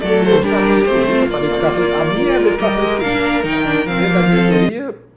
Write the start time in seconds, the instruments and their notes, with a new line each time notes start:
0.00 cello F#3, viola A3, violin A4 D5
0.24 violin C5
0.41 cello G3, viola D4, violin G4 A#4
0.84 cello A3, viola C4, violin C5
1.10 violin F4
1.27 cello A#3, viola A#3, violin D5
2.15 viola F4, violin A#4
2.37 cello G#3
2.58 cello G3, viola G4, violin D#5
2.80 cello G#3
2.99 cello A#3, viola D4, violin F5
3.43 cello D#3, viola D#4, violin G5
3.64 viola D4
3.86 cello F3, viola C4, violin F5
4.08 viola A#3
4.30 viola C4, violin A4
4.50 violin D#5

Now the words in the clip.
E dedicação exclusiva, praticamente? Dedicação, a minha é dedicação exclusiva. É. Dentro da diretoria,